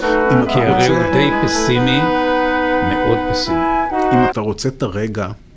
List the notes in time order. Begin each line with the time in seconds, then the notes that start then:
0.00 A3 D#4 F#4 B4
0.24 C#4
0.44 G#3 B3 B4 E5
0.65 F#3 F#5
0.86 E3 E4 G#5
1.10 F#3
1.29 G#3
1.52 A3
1.73 B3 D#4 F#5
3.44 E4 G#5
3.89 D#4 F#4 F#5
4.10 C5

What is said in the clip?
אם אתה כי רוצה... כי הרי הוא די פסימי, מאוד פסימי. אם אתה רוצה את הרגע,